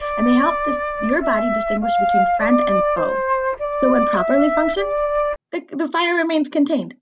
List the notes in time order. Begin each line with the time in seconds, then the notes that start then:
0.00 D5
1.20 E5
1.81 F5
2.39 D5
2.96 C5
3.59 D5
4.16 E5
4.76 D5